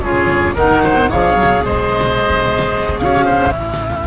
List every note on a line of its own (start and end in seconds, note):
0.00 0.54 C#3
0.00 0.56 F4
0.00 0.55 G#4
0.00 0.54 C#5
0.55 1.09 D#3
0.55 1.10 D#4
0.55 0.82 A#4
0.55 1.10 F#5
0.83 1.10 C5
1.10 1.34 F3
1.10 3.52 G#4
1.10 1.64 C#5
1.10 1.65 F5
1.34 1.61 F#3
1.64 3.00 G#3
1.64 2.99 C5
1.64 2.99 D#5
2.99 3.52 C#4
2.99 3.25 C#5
2.99 3.52 F5
3.25 3.52 C5